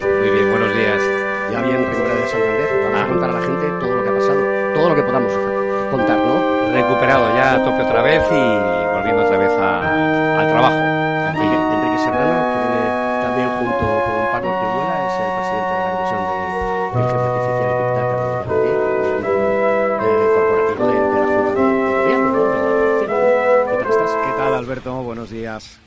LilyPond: <<
  \new Staff \with { instrumentName = "trumpet" } { \time 4/4 \tempo 4 = 78 d''2 e''2 | d''2.~ d''8. g''16~ | g''2~ g''8. f''4~ f''16~ | f''8. g''2 ais''4 gis''16~ |
gis''2~ gis''8. ais''4~ ais''16~ | ais''2 dis''2 | b'4 e''4 c''4 d''4 | e''4 d''4 e''8. d''16 c''4 | }
  \new Staff \with { instrumentName = "horn" } { \time 4/4 b'2 c''2~ | c''4 b'2~ b'8. c''16~ | c''8. d''4 c''2 ais'16~ | ais'2~ ais'8. dis''4~ dis''16~ |
dis''4.~ dis''16 cis''2~ cis''16~ | cis''4. ais'8 b'2 | fis'4 b'4 a'4 g'4~ | g'4 a'4 b'4 a'4 | }
  \new Staff \with { instrumentName = "trombone" } { \time 4/4 g'2. a'4~ | a'4 g'2.~ | g'8. f'4 dis'2 d'16~ | d'8. dis'2 fis'4~ fis'16~ |
fis'4.~ fis'16 f'4 fis'4~ fis'16~ | fis'1 | dis'4 e'2 d'4 | c'2 b4 e'4 | }
  \new Staff \with { instrumentName = "tuba" } { \time 4/4 g2 c'8 b8 a8 g8 | f4 g2~ g8. dis'16~ | dis'8. b4 c'8 ais8 gis4 ais16~ | ais8. dis2 dis'4 b16~ |
b4.~ b16 cis'4 fis4~ fis16~ | fis2 b,2 | a4 g4 a4 b4 | c'4 a4 gis4 a4 | }
>>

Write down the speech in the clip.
Muy bien, buenos días. Ya bien recuperado de Santander. Vamos a ah. contar a la gente todo lo que ha pasado, todo lo que podamos contar, ¿no? Recuperado ya a tope otra vez y volviendo otra vez al trabajo. Enrique, Serrano, que viene también junto con Paco Urtihuela, es el presidente de la Comisión de Inteligencia Artificial y Big Data de, Ametic y miembro eh, corporativo de, la Junta de, Gobierno, ¿no? de la dirección. ¿no? ¿Qué tal estás? ¿Qué tal, Alberto? Buenos días.